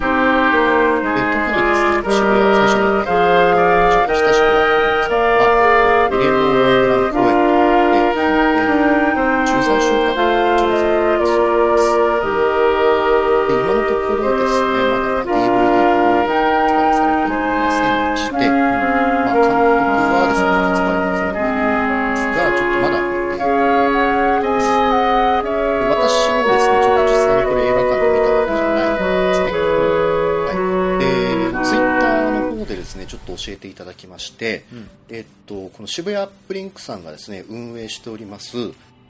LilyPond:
<<
  \new Staff \with { instrumentName = "flute" } { \time 4/4 \tempo 4 = 59 c''4. d''8 dis''4 f''4 | g''4 f''4 dis''4 f''4 | g''2 f''8 dis''8 d''4 | dis''2. f''4 |
g''4 gis''4 f''2 | dis''4. cis''4. f''8 fis''8 | gis''8 fis''8 e''4 fis''8 e''8 dis''4 | e''8 dis''8 cis''2 b'4 | }
  \new Staff \with { instrumentName = "oboe" } { \time 4/4 g'4 gis'4 ais'4 c''8 d''8 | dis''4 d''4 c''4 ais'4~ | ais'4 c''2 ais'4~ | ais'2 c''4 ais'4~ |
ais'4 c''4 gis'4 ais'4~ | ais'4 gis'2 cis''4 | dis''4 cis''2 b'4~ | b'2~ b'8 ais'8 fis'4 | }
  \new Staff \with { instrumentName = "clarinet" } { \time 4/4 dis'4. f'8 g'4 gis'4 | ais'4. gis'8 g'4 f'4 | dis'2 f'2 | g'2. f'4 |
dis'2 cis'2~ | cis'4 c'4 f'4 gis'4~ | gis'2 fis'2 | e'8 fis'8 gis'4 fis'8. e'16 dis'4 | }
  \new Staff \with { instrumentName = "bassoon" } { \time 4/4 c'8 ais8 gis4 g4 f4 | dis4 ais4 c'4 d'4 | dis'8 d'8 c'8 ais8 a4 ais4 | dis2 c'4 d'4 |
dis'4 gis4 cis'8 c'8 ais8 gis8 | fis4 gis4 cis4 cis'4 | c'4 cis'8 b8 ais4 b8 ais8 | gis8 fis8 e4 fis4 b,4 | }
>>